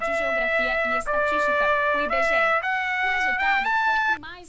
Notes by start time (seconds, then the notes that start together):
0.00 E5
1.06 D5
2.09 E5
2.62 F#5
3.38 G5
3.65 A5